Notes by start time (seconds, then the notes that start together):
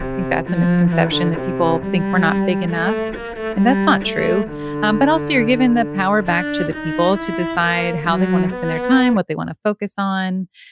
0.00 C3
0.48 F3
0.91 E3
1.11 D3
1.37 C3
1.81 G3
2.68 A3
3.15 A#3
3.36 A3
3.56 G3
4.03 A3
4.47 D3
6.25 D4
6.72 D#4
7.14 E4
7.59 A#3
8.08 F#3
8.50 B3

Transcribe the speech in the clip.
I think that's a misconception that people think we're not big enough. And that's not true. Um, but also, you're giving the power back to the people to decide how they want to spend their time, what they want to focus on.